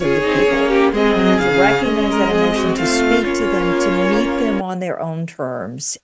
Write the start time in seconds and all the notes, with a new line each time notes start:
0.00 C#4 F4 G#4 C#5
0.20 C4 D#4
0.47 A#3 C#4
0.68 G4
0.92 G#3 C4 G#4 D#5
1.15 F#3
1.38 C#3 C#4 F5
1.83 G#3 D#5
2.10 A#4
2.30 C4 G#4
2.55 F#4
2.77 A3 F4 F5
3.23 A#3 C#4 C#5